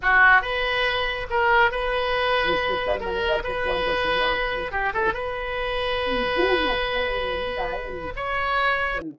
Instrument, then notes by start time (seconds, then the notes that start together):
oboe
0.02 F#4
0.41 B4
1.30 A#4
1.71 B4
3.00 A#4
3.43 B4
4.71 G4
4.93 A4
5.13 B4
8.15 C#5